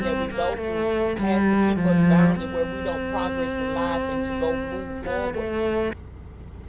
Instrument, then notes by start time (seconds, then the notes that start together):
cello
0.00 C4
0.30 A#3
0.57 A3
1.18 G3
1.76 F3
2.35 C4
5.06 B3
5.33 A3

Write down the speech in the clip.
that we go through has to keep us bounded where we don't progress in life and to go move forward.